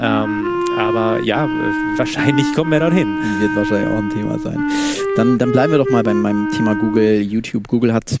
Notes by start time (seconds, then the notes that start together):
0.00 C#4
0.21 D#4
0.41 F4
1.28 D#4
2.13 D4
2.60 D#4
4.52 D4
4.94 G4
5.40 G#4
5.82 G4
6.03 F4
6.24 D#4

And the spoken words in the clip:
ja. Ähm, aber ja, wahrscheinlich kommen wir dorthin. Wird wahrscheinlich auch ein Thema sein. Dann, dann bleiben wir doch mal bei meinem Thema Google, YouTube. Google hat